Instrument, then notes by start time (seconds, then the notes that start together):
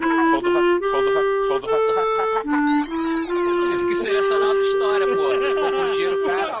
clarinet
0.00 E4
0.40 F4
0.80 G4
1.64 A4
2.44 D4
2.86 E4
3.26 F4
4.06 G4